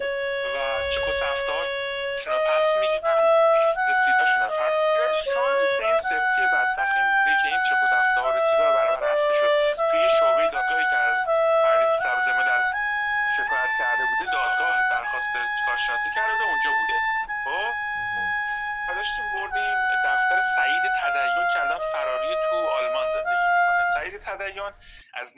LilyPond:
\new Staff \with { instrumentName = "clarinet" } { \time 4/4 \tempo 4 = 80 cis''2. dis''4 | e''4 fis''4 dis''4 cis''8. e''16 | fis''4 g''4 fis''4 e''4 | d''4 e''4 fis''4 e''4 |
fis''4 gis''4 a''4 fis''4 | gis''4. a''4. gis''4~ | gis''2 fis''2 | f''4 dis''2 f''4 | }